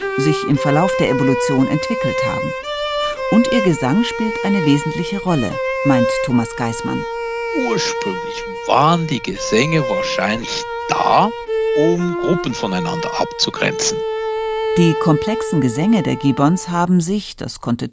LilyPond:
\new Staff \with { instrumentName = "violin" } { \time 4/4 \tempo 4 = 114 g'4 c''4 b'4 c''4~ | c''4 d''4 c''4 ais'4~ | ais'2 dis''8 c''4. | ais'1~ |
ais'4.~ ais'16 c''2 ais'16~ | ais'4.~ ais'16 a'4 f'4 ais'16~ | ais'4.~ ais'16 a'2~ a'16~ | a'1 | }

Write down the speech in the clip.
sich im Verlauf der Evolution entwickelt haben. Und ihr Gesang spielt eine wesentliche Rolle, meint Thomas Geismann. Ursprünglich waren die Gesänge wahrscheinlich da, um Gruppen voneinander abzugrenzen. Die komplexen Gesänge der Gibbons haben sich, das konnte